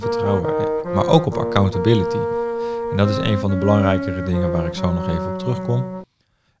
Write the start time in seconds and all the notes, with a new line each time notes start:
0.01 A#3
0.42 D#3
0.83 F3
1.30 A#2
1.71 A#3
3.02 C4
3.46 C#4
4.31 F3
4.75 F#3